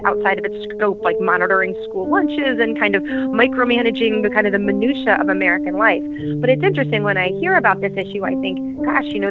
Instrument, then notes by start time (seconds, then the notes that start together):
tuba
0.00 G#3
0.98 A3
2.03 D4
3.08 C4
4.10 B3
4.63 C4
5.14 D4
6.18 D3
7.21 G3
8.23 C4
8.77 D4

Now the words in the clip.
outside of its scope, like monitoring school lunches and kind of micromanaging the kind of the minutia of American life. But it's interesting when I hear about this issue, I think, gosh, you know,